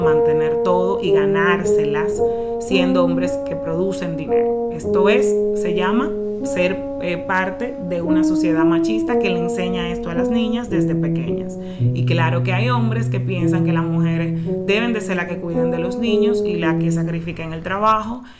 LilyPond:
\new Staff \with { instrumentName = "tuba" } { \time 4/4 \tempo 4 = 112 ais2 g4 gis4 | ais4 c'4 cis'2 | ais4 gis2. | cis'2. dis'4 |
e'4 ais2 b4 | e4 fis4 b,2~ | b,4 e2 fis4~ | fis4 b4 gis4 e4 | }